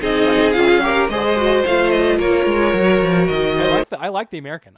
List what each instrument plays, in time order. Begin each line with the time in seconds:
0.00 cello C4, viola D#4, violin G#4 D#5
0.52 cello C#4, viola F4, violin F5
0.82 viola G4, violin A#4
1.08 cello G#3, viola G#4, violin C5 D#5
1.36 viola F#4
1.65 cello A3, viola F4, violin F5
1.90 violin D#5
2.17 cello A#3, violin A#4 C#5
2.45 cello G#3
2.73 cello F#3
2.79 viola F#4
3.01 cello F3
3.27 cello D#3, violin D#5
3.57 violin C5